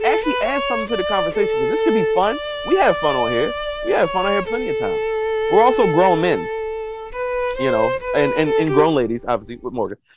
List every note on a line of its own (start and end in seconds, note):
0.00 0.22 A4
0.22 0.43 B4
0.43 0.87 C#5
0.88 1.32 D5
1.34 2.23 A4
2.23 4.00 D5
4.01 4.45 C#5
4.45 7.11 A4
7.12 7.55 B4
7.55 8.00 C5
8.00 8.44 B4
8.44 8.66 A4
8.68 8.90 G4